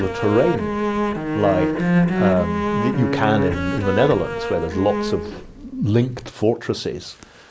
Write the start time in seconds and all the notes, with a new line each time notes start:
0.00 A#3
0.59 G#3
1.15 D#3
1.79 F3
2.09 F#3
2.37 G#3
2.93 C#3
3.53 C#4
3.81 B3
4.11 A#3
4.72 G#3